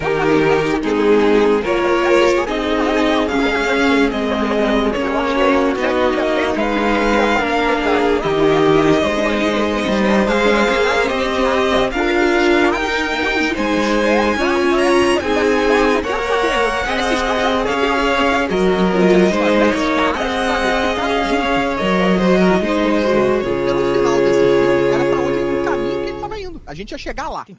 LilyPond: <<
  \new Staff \with { instrumentName = "violin" } { \time 4/4 \tempo 4 = 73 ais'4 gis'4 cis''4 dis''4 | f''4 dis''4 cis''4 dis''4 | f''2 dis''2~ | dis''8 f''4 dis''4 f''4 g''8~ |
g''8 gis''4. ais''8 gis''4 fis''8~ | fis''4. f''4 dis''4.~ | dis''8 fis''4 f''4 dis''4.~ | dis''8 cis''2.~ cis''8 | }
  \new Staff \with { instrumentName = "violin" } { \time 4/4 g'4 dis'4 ais'4 gis'4~ | gis'2~ gis'8 fis'4. | b'4 ais'8 gis'8 g'4 c''4~ | c''2~ c''8 ais'4.~ |
ais'8 c''4 cis''4 gis'4 cis''8~ | cis''8 dis''4 cis''4 ais'4 c''8 | cis''8 dis''4. cis''4 c''16 ais'16 c''8~ | c''8 gis'2.~ gis'8 | }
  \new Staff \with { instrumentName = "viola" } { \time 4/4 dis'4 c'4 f'4 dis'4 | cis'4 c'4 cis'4 dis'4~ | dis'4 d'4 dis'2~ | dis'8 gis'4 g'4 f'4 dis'8~ |
dis'4. f'4 dis'4 ais'8~ | ais'8 gis'2 fis'8 f'8 dis'8~ | dis'8 gis'2 ais'8 fis'8 dis'8 | fis'8 f'2.~ f'8 | }
  \new Staff \with { instrumentName = "cello" } { \time 4/4 dis4 gis4 ais4 c'4 | cis'4 gis4 ais4 b8 ais8 | gis4 ais4 dis4 gis4 | g8 gis8 ais8 c'4 d'4 dis'8~ |
dis'8 gis4 cis'4 c'4 ais8~ | ais8 c'4 cis'4 fis4 gis8 | ais8 c'4 cis'4 fis4 gis8~ | gis8 cis2.~ cis8 | }
>>